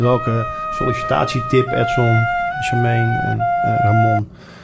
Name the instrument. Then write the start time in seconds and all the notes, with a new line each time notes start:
flute
0.00 D#5
1.67 F5
2.50 F#5
3.38 F5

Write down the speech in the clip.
Welke sollicitatietip, Edson, Charmaine en eh, Ramon,